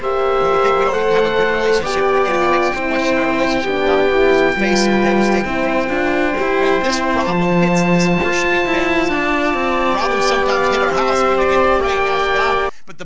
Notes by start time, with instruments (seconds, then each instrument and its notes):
0.00 cello A#3, horn G4, viola C5, oboe E5
0.90 cello A3, horn A4, oboe F#5
1.80 cello B3, horn G4, viola D5, oboe G5
2.27 horn F4
2.74 cello C4, horn E4, viola C5
3.63 cello B3, horn D4, viola G4
4.10 horn E4
4.55 cello G3, horn F4, viola B4
5.44 cello C4, horn E4, viola C5
5.87 cello D4, horn F4
6.36 cello E4, horn G4
6.81 cello C4, horn E4
7.25 cello F3, horn F4, oboe A5
8.23 cello F4
8.65 cello E4
9.09 cello D4, viola D5
9.54 cello C4
9.99 cello B3, horn G4, oboe G5
10.48 oboe F5
10.89 cello C4, viola C5, oboe E5
11.37 oboe D5
11.80 cello A#3, viola D5, oboe G5